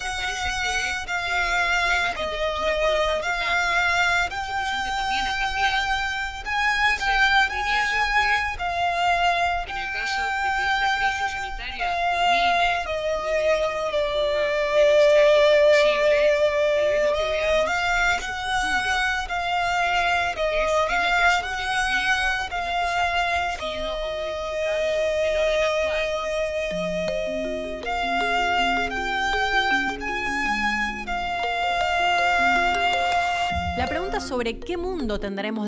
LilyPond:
\new Staff \with { instrumentName = "violin" } { \time 4/4 \tempo 4 = 56 fis''4 f''4 dis''4 f''4 | g''2 gis''8 g''8 gis''4 | f''4 g''2 f''4 | dis''4 d''2. |
dis''8 f''8 fis''4 f''4 dis''8 f''8 | fis''4 f''4 dis''2~ | dis''2 f''4 g''4 | gis''4 f''2. | }